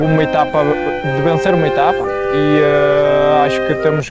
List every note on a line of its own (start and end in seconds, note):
0.00 0.53 C4
0.00 0.52 D#4
0.00 0.50 C5
0.00 2.01 G5
0.53 1.02 D4
0.53 1.02 F4
0.53 1.03 B4
1.02 1.52 D#4
1.02 4.00 G4
1.02 2.03 C5
1.53 2.03 F4
2.02 3.02 G4
2.02 3.01 B4
2.02 3.02 D5
3.01 4.00 C4
3.01 3.76 C5
3.01 4.00 D#5
3.78 4.00 A#4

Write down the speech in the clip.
uma etapa, de vencer uma etapa e uh, acho que temos